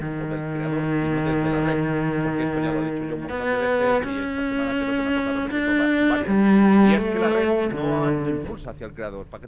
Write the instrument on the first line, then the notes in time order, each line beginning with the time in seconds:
cello
0.00 D#3
3.29 B3
4.03 C#4
5.50 D4
6.27 G3
6.97 A3
7.71 D3